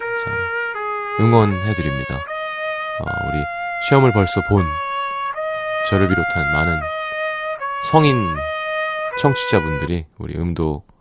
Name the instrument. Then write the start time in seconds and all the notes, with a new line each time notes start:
trumpet
0.00 A#4
0.74 G#4
1.50 C#5
2.26 D#5
3.06 F5
4.56 C#5
5.34 D#5
6.09 F5
6.81 D#5
7.59 C#5
8.34 D#5
9.11 B4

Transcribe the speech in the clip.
자, 응원해드립니다. 어, 우리 시험을 벌써 본 저를 비롯한 많은 성인 청취자분들이 우리 음도